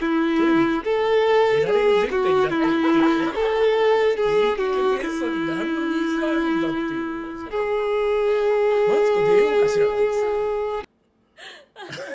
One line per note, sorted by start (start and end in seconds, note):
0.00 0.83 E4
0.84 1.66 A4
1.66 2.08 G#4
2.11 2.50 F#4
2.50 3.33 E4
3.35 4.16 A4
4.16 4.58 G#4
4.58 4.99 F#4
5.02 7.50 E4
7.50 10.83 G#4